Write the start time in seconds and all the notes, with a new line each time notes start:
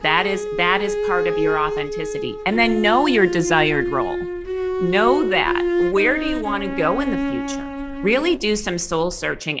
0.00 G#4
2.49 F4
4.45 F#4
5.45 F4
5.95 D#4
6.43 C#4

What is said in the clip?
That is that is part of your authenticity. And then know your desired role. Know that. Where do you want to go in the future? Really do some soul searching.